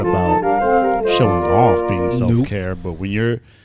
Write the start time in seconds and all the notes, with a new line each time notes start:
0.00 F3 F4 A4 A5
0.22 D#4
0.40 G3 D4 A#4 F5
0.59 A3 C4 C5
0.80 G3 A#4
0.98 A3 F4 C5
1.04 D#5
1.21 F3 A4 D5
1.40 A#3 A#4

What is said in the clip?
about showing off being self care, but when you're